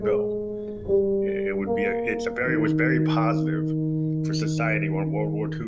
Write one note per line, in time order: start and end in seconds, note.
0.00 0.80 G#3
0.87 1.66 G3
1.66 2.44 A#3
2.44 5.64 D#3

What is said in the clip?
Bill it would be a, it's a very it was very positive for society when World War II